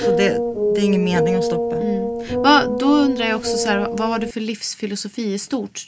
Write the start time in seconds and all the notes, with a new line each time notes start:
0.00 A#3
0.54 G#3
1.13 A#3
2.29 B3
3.44 A#3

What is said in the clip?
Så det, det är ingen mening att stoppa. Mm. Vad, då undrar jag också så här, vad har du för livsfilosofi i stort?